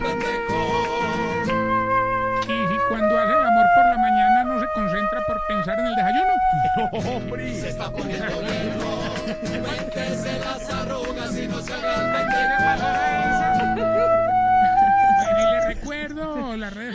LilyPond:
\new Staff \with { instrumentName = "flute" } { \time 4/4 \tempo 4 = 122 ais'2. c''4~ | c''4 cis''4 dis''4 f''4 | fis''4 dis''2~ dis''8 e''8 | fis''2 dis''2~ |
dis''1~ | dis''1 | e''4 g''4 fis''2 | e''4 fis''4 g''4 e''4 | }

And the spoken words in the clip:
pendejo. Y si cuando hace el amor por la mañana no se concentra por pensar en el desayuno. No, hombre. Se está poniendo viejo, cuéntese las arrugas y no se haga el pendejo. Bueno, y les recuerdo, las redes